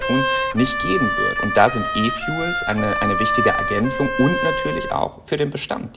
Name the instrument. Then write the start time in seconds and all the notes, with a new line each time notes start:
oboe
0.00 C5
0.56 D5
1.65 D#5
2.20 F5
2.76 D5
3.83 C5